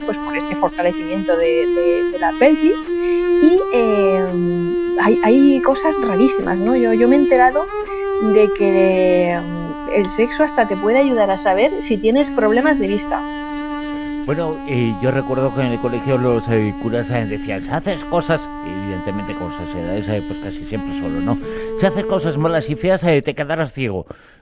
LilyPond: \new Staff \with { instrumentName = "viola" } { \time 4/4 \tempo 4 = 84 d'4 dis'4 f'4 dis'4 | f'4 g'4 f'2 | g'4 f'4. g'16 gis'16 g'4 | f'8 dis'8 d'2.~ |
d'4 cis'4 d'2 | cis'1~ | cis'4 d'2.~ | d'4 cis'4 a2 | }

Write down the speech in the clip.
pues por este fortalecimiento de, la pelvis. Y eh, hay, cosas rarísimas, ¿no? Yo, yo me he enterado de que el sexo hasta te puede ayudar a saber si tienes problemas de vista. Bueno, eh, yo recuerdo que en el colegio los eh, curas eh, decían, si haces cosas, evidentemente con esas edades, pues casi siempre solo, ¿no? Si haces cosas malas y feas, te quedarás ciego.